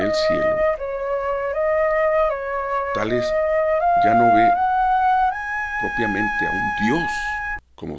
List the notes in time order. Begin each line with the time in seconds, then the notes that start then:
0.00 D#5
0.78 C#5
1.53 D#5
2.29 C#5
3.07 D#5
3.79 F5
4.55 F#5
5.31 G#5